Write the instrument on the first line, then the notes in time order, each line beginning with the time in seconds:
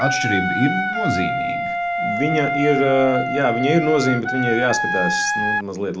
trumpet
0.00 F#5
0.94 F5
4.24 F#5
4.68 G#5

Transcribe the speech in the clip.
atšķirība ir nozīmīga. Viņa ir, jā, viņa ir nozīme, bet viņa ir jāskatās nu, mazliet